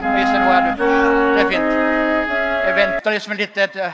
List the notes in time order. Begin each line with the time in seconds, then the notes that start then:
0.00 G#3 C4 G#4 F5
0.76 A#3 C#4 F#4 C#5
1.50 C4 D#4 G#4 D#5
2.27 C#4 E5